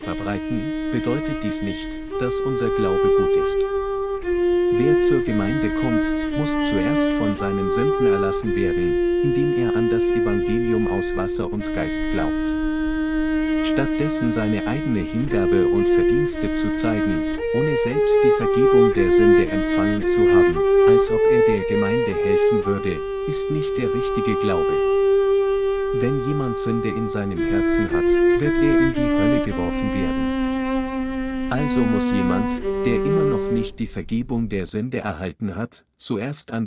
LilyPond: \new Staff \with { instrumentName = "viola" } { \time 4/4 \tempo 4 = 57 dis'2 g'2 | f'4 dis'4 d'4 g'4 | f'2. dis'4~ | dis'2~ dis'8 f'4 dis'8~ |
dis'8 ais'8 gis'8 g'8 f'8 dis'8 f'8 g'8 | a'8 ais'8 gis'8 g'2~ g'8~ | g'2 e'8 f'8 e'8 d'8 | c'2 b4 g4 | }